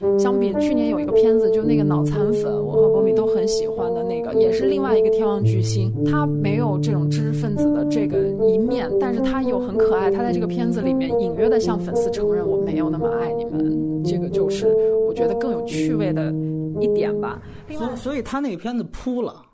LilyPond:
\new Staff \with { instrumentName = "tuba" } { \time 4/4 \tempo 4 = 111 g4 d'4 a4 d4 | gis4 a2 ais4 | a8 g8 a4 a,4 d4~ | d2 d'4 g8 a8 |
b8 g8 c'8 b8 a8 g8 f4 | c'8 ais8 a8 f8 ais8 gis8 g8 dis8 | ais4 dis4 f8 g8 a4 | ais4 dis2 gis4 | }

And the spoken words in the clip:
相比去年有一个片子，就那个脑残粉，我和波米都很喜欢的那个，也是另外一个天王巨星，他没有这种知识分子的这个一面，但是他又很可爱。他在这个片子里面隐约的向粉丝承认我没有那么爱你们，这个就是我觉得更有趣味的一点吧。另外，所以他那个片子扑了。